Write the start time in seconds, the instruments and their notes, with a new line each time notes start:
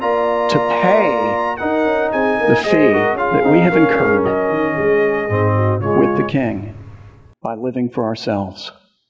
0.00 tuba A#3, trombone F4, horn D5, trumpet A#5
1.57 trombone D#4, tuba D#4, horn A#4, trumpet F#5
1.84 tuba C#4
2.11 tuba C4, horn G#4, trumpet G#5
2.37 tuba A#3, horn A#4
2.63 tuba G#3, trombone G#4, horn C5, trumpet D#5
2.91 trombone F#4, horn A#4
3.12 tuba C#4, trombone F4, horn G#4, trumpet F5
3.42 tuba C4, trombone D#4
3.69 tuba A#3, trombone C#4, horn A#4
3.96 tuba G#3
4.24 tuba F#3, trumpet D#5
4.48 tuba D#3
4.73 tuba G#3, horn G#4
5.29 tuba G#2, trombone C4
5.54 horn F#4
5.80 tuba C#3, trombone G#3, horn F4, trumpet C#5